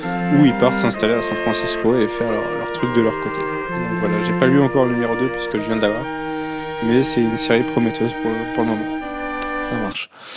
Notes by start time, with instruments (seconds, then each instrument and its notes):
0.00 cello F3, viola C4, oboe A4, trumpet F5
0.46 cello G3, oboe A#4
0.93 cello A3, viola F4, oboe C5, trumpet D#5
1.86 cello A#3, oboe A#4, trumpet D5
2.74 cello D#3, viola G4, trumpet C5
3.68 cello F3, viola F4, oboe A4
4.60 cello A#3, oboe A#4, trumpet D5
5.54 cello D#3, viola D#4, trumpet D#5
6.03 trumpet G5
8.10 cello D#4
8.99 cello B3, viola D4, oboe D5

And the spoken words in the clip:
où ils partent s'installer à San Francisco et faire leur, leur truc de leur côté. Donc voilà, j'ai pas lu encore le numéro 2 puisque je viens de l'avoir mais c'est une série prometteuse pour le, pour le moment. Ça marche.